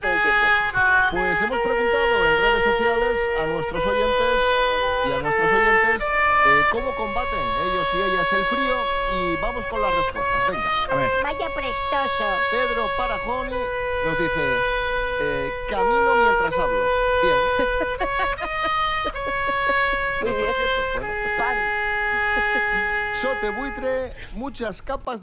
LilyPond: \new Staff \with { instrumentName = "oboe" } { \time 4/4 \tempo 4 = 80 gis'4 fis'8 gis'8 ais'2~ | ais'4 b'2 a'4 | d''4 cis''2.~ | cis''4 c''8 cis''8 dis''8 c''8 cis''4~ |
cis''2 b'2~ | b'4 ais'4 b'2 | cis''8 dis''4 cis''4. c''4 | gis'1 | }